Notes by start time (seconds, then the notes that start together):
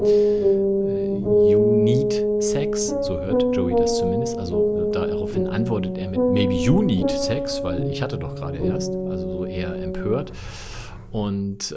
0.00 G#3
0.40 G3
1.24 G#3
2.88 C#4
3.30 B3
3.70 A#3
4.50 G#3
5.33 F#3
6.14 B3
7.00 C#4
7.77 C#3
8.60 F#3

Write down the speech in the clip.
äh, You need sex, so hört Joey das zumindest. Also daraufhin antwortet er mit Maybe you need sex, weil ich hatte doch gerade erst, also so eher empört. Und